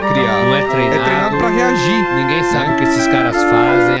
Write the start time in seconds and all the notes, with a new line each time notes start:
0.00 G3 G4 D5 A#5
0.66 C3 E5
1.02 A5
1.32 F3 F4 C5
2.00 F4
2.65 C#4 E4 E5
2.97 G5
3.31 D4 F4 A4 F5
3.66 B4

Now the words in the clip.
criar. Não, não, é treinado. É treinado para reagir. Ninguém sabe né? o que esses caras fazem.